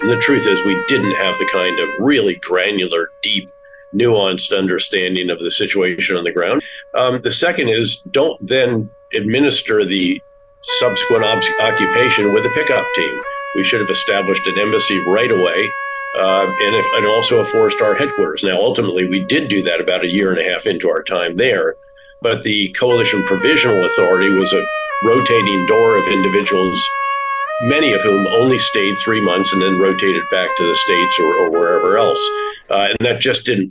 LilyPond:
\new Staff \with { instrumentName = "trumpet" } { \time 4/4 \tempo 4 = 59 ais'4 c''4 cis''2~ | cis''1~ | cis''2~ cis''8 b'8 a'4 | b'4 cis''2. |
c''4 gis'4 cis''2~ | cis''2~ cis''8 b'8 ais'4 | dis''8 cis''8 c''4 cis''4 dis''4 | cis''2 c''4 gis'4 | }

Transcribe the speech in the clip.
And the truth is, we didn't have the kind of really granular, deep nuanced understanding of the situation on the ground. Um, the second is don't then administer the subsequent ob- occupation with a pickup team. We should have established an embassy right away. uh, and, if, and also a four star headquarters. Now, ultimately, we did do that about a year and a half into our time there, but the Coalition Provisional Authority was a rotating door of individuals, many of whom only stayed three months and then rotated back to the States or, or wherever else. Uh, and that just didn't